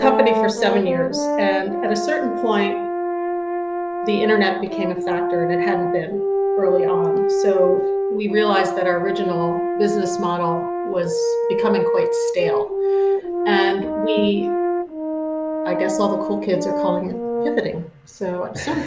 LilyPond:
\new Staff \with { instrumentName = "horn" } { \time 4/4 \tempo 4 = 109 a4 ais8 c'8 d'4 f'4~ | f'1~ | f'8 e'8 f'2 g'4~ | g'2. f'4~ |
f'1 | ais'2~ ais'8 gis'8 g'4 | f'4 dis'4 f'4 dis'4~ | dis'2 d'4 ais4 | }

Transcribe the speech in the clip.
company for seven years, and at a certain point, the internet became a factor, and it hadn't been early on. So we realized that our original business model was becoming quite stale. And we, I guess all the cool kids are calling it pivoting. So at some